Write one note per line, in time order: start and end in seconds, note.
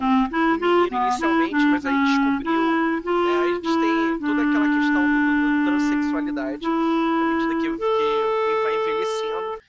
0.00 0.29 C4
0.30 0.59 E4
0.59 0.89 F4
0.89 1.18 B3
1.18 1.48 E4
1.49 1.79 D4
1.82 2.42 C#4
2.42 3.02 E4
3.03 3.61 F4
3.61 4.19 E4
4.19 6.59 D4
6.61 7.78 E4
7.78 9.58 A4